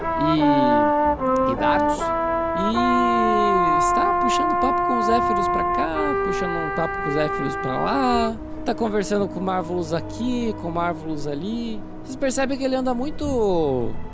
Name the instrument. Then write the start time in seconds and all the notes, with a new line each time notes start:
trombone
0.00 E4
0.38 D4
1.17 C4
1.58 D4
1.99 E4
2.74 F4
5.94 G4
8.31 D#4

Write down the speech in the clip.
e, e dardos e está puxando papo com os Zéfiros pra cá, puxando um papo com os Zéfiros pra lá. Tá conversando com Marvelous aqui, com Marvelous ali. Vocês percebem que ele anda muito